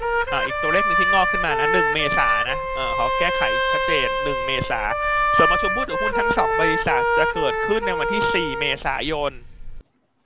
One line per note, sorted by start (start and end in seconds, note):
0.00 0.24 A#4
0.26 0.48 C5
0.48 1.46 D5
1.48 1.96 A4
1.98 2.47 D5
2.47 4.88 C5
4.88 5.86 D5
5.89 6.12 C5
6.12 6.35 A#4
6.35 6.84 A4
6.87 7.34 A#4
7.34 7.81 A4
7.81 8.78 A#4